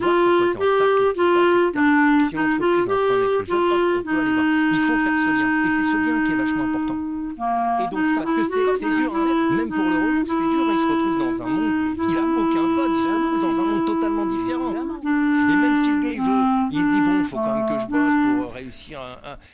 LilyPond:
\new Staff \with { instrumentName = "clarinet" } { \time 4/4 \tempo 4 = 104 f'4 g'4 f'4 d'4 | dis'8 f'8 g'4 f'4 dis'4~ | dis'1~ | dis'8. ais4 dis'8 e'8 fis'8 dis'8 e'16~ |
e'8. dis'4 e'2 dis'16~ | dis'8. e'2.~ e'16~ | e'2 d'2 | c'4 d'4 a4 d'4 | }